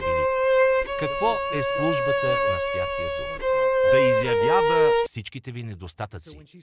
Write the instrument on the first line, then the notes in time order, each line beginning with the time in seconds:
violin
0.00 C5
0.86 C#5
3.40 C5
4.24 A#4